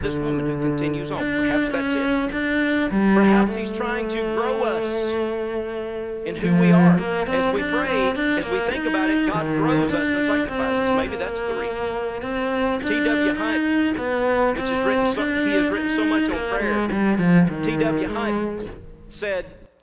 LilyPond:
\new Staff \with { instrumentName = "cello" } { \time 4/4 \tempo 4 = 103 d2 d'4 cis'4 | d'4 g4 a2~ | a2. f4 | ais8 c'8 d'8 c'8 d'8 ais8 dis'4 |
dis4 d'4 c'4 ais4~ | ais4 c'4 d'4 dis'4 | b4 c'4 d'4 dis'4 | ais8 gis8 g8 f8 dis4 gis4 | }